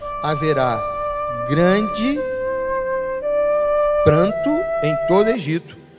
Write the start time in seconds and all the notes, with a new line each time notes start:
0.00 D5
2.15 C5
3.21 D5
4.28 E5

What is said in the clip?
Haverá grande pranto em todo o Egito,